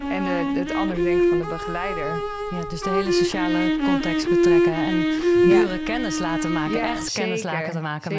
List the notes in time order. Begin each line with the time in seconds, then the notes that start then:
0.00 C#4
0.66 D#4
0.97 F4
1.42 G#4
2.82 G4
3.05 F4
3.33 D#4
3.79 C#4
3.99 D#4
4.26 F4
4.72 D#4
5.22 F4
5.66 D#4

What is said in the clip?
En de, het anders denken van de begeleider. Ja, dus de hele sociale context betrekken en buren ja. kennis laten maken. Ja, echt zeker, kennis laten maken zeker.